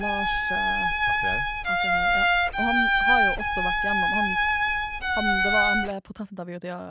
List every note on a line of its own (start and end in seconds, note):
0.00 1.64 G#5
1.64 2.49 F5
2.52 3.37 G5
3.39 5.01 G#5
5.01 5.85 F#5